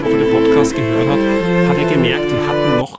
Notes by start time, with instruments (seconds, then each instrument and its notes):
0.00 cello A2, viola C4, violin E4 A4
0.70 cello A3, viola E4, violin A4 C5
1.09 cello G3
1.40 cello F3
1.46 viola F4
1.80 cello E3
2.12 cello D3, violin D5
2.48 violin B4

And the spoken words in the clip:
Woche den Podcast gehört hat, hat er gemerkt, wir hatten noch